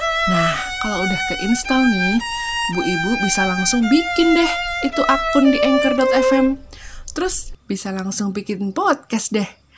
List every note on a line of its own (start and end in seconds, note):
0.00 0.54 E5
0.54 1.63 F#5
1.64 2.18 G5
2.19 2.72 A#5
2.72 3.81 G5
3.82 4.91 F5
4.91 5.44 E5
5.44 5.98 D5
5.98 6.53 C5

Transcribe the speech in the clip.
Nah, kalau udah keinstall nih, Bu Ibu bisa langsung bikin deh itu akun di Anchor.fm. Terus bisa langsung bikin podcast deh.